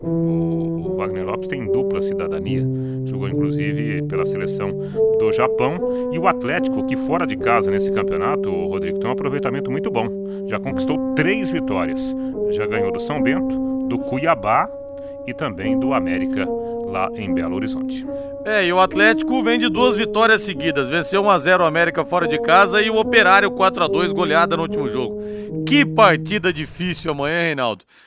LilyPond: \new Staff \with { instrumentName = "tuba" } { \time 4/4 \tempo 4 = 73 e4 fis4 g4 c4 | d4 g4 a4 b4 | c'4 g2.~ | g4 c'2 gis8 ais8 |
c'4 cis'2 c'4 | ais4 c'4 cis'4 dis'4 | gis4 cis'2 ais4 | b4 g4 gis4 dis4 | }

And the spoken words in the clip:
O, o, Wagner Lopes tem dupla cidadania, jogou inclusive pela seleção do Japão. E o Atlético, que fora de casa nesse campeonato, Rodrigo, tem um aproveitamento muito bom. Já conquistou três vitórias. Já ganhou do São Bento, do Cuiabá e também do América lá em Belo Horizonte. É, e o Atlético vem de duas vitórias seguidas. Venceu 1x0 o América fora de casa e o Operário 4x2 goleada no último jogo. Que partida difícil amanhã, Reinaldo.